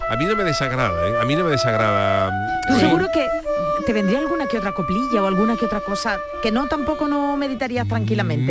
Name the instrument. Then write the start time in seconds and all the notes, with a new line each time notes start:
flute
0.00 E5
0.76 D5
1.51 E5
2.26 F#5
3.03 E5
3.44 D5
3.81 C#5
4.55 D5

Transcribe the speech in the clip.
a mí no me desagrada, ¿eh? a mí no me desagrada. Tú eh, seguro que ¿te vendría alguna que otra coplilla o alguna que otra cosa que no tampoco no meditarías tranquilamente?